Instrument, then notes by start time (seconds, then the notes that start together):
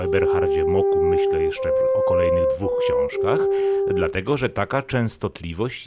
horn
0.00 G4
1.56 C5
2.60 B4
3.12 G4